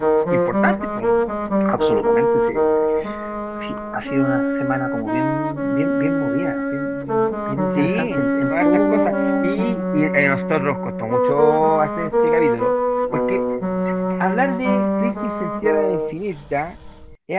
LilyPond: \new Staff \with { instrumentName = "bassoon" } { \time 4/4 \tempo 4 = 119 dis8 f8 g8 gis8 ais8 gis8 g8 dis8 | ais4 dis4 gis2 | cis'2 dis'4 cis'4~ | cis'2 a8 gis8 fis4 |
cis'4 d'4 cis'4 fis4~ | fis2 b8 ais8 gis4 | ais4 b4 b,4 fis4~ | fis4 g4 gis4 dis4 | }